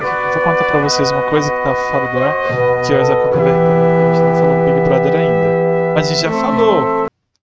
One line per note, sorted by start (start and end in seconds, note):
0.00 2.50 B3
0.00 2.52 F#4
0.00 2.08 B4
0.00 0.84 D5
0.84 3.34 D#5
2.12 2.54 C5
2.50 3.33 B2
2.50 6.27 B3
2.50 2.94 B4
2.94 3.34 A4
3.34 6.25 E3
3.34 6.26 G4
3.34 7.08 E5
6.25 7.08 A3
6.25 7.08 C4
6.25 7.08 A4